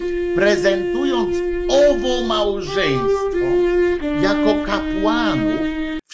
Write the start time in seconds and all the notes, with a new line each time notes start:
0.00 F4
2.66 G4
3.33 F4
4.00 D4
4.67 D#4